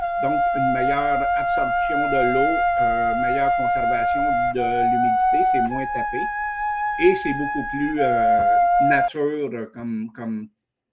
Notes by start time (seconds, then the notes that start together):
0.00 F5
4.55 F#5
5.69 G#5
7.97 F5